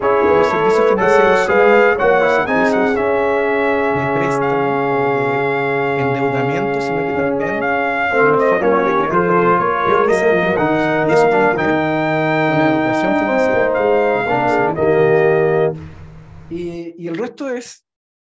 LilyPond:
<<
  \new Staff \with { instrumentName = "trumpet" } { \time 4/4 \tempo 4 = 122 cis''2 fis''4 f''4 | fis''4 gis''8 fis''8 e''2~ | e''4 f''2.~ | f''2. dis''8 f''8~ |
f''4 dis''8 cis''4 c''4 cis''8~ | cis''8 dis''4 fis''4 f''4 g''8~ | g''1 | f''2 dis''2 | }
  \new Staff \with { instrumentName = "horn" } { \time 4/4 gis'4 a'8 b'8 cis''4 b'4 | cis''4 gis'2.~ | gis'1~ | gis'1~ |
gis'8 c''4 f'8 g'8 a'4 ais'8~ | ais'1~ | ais'2. c''4~ | c''4 ais'8 gis'8 g'2 | }
  \new Staff \with { instrumentName = "trombone" } { \time 4/4 e'2 a'4 gis'4 | fis'8 e'8 dis'4 cis'2~ | cis'1~ | cis'1~ |
cis'8 c'4 cis'4 f'4.~ | f'8 ais4 dis'4. d'8 dis'8~ | dis'1~ | dis'4 d'4 ais2 | }
  \new Staff \with { instrumentName = "tuba" } { \time 4/4 cis'8 b8 a4 gis8 fis8 gis4 | ais4 c'4 cis'2 | cis1~ | cis2~ cis8 cis'4.~ |
cis'8 a4 ais4 f4 ais8 | gis8 fis8 f8 dis4 ais4 dis8~ | dis4. dis'4 d'8 c'8 ais8 | gis4 ais4 dis2 | }
>>